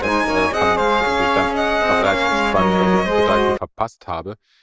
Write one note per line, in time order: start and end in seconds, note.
0.00 0.24 G#3
0.00 0.52 D#4
0.00 0.25 C5
0.00 0.53 G#5
0.24 0.49 A#3
0.24 0.52 C#5
0.52 0.77 C4
0.52 2.05 G#4
0.52 0.76 D#5
0.52 0.77 F#5
0.76 1.04 G#3
0.76 1.01 C5
0.76 1.53 F5
1.01 1.81 C#4
1.01 1.52 C#5
1.54 2.04 D#5
1.54 2.04 F#5
1.81 2.06 C4
2.04 2.31 A#3
2.04 2.58 C#4
2.04 3.05 C#5
2.04 2.54 F5
2.31 2.56 G#3
2.55 3.05 F#3
2.55 3.05 A#4
2.55 3.57 D#5
3.05 3.56 G#3
3.05 3.31 G#4
3.05 3.56 C5
3.32 3.58 F#4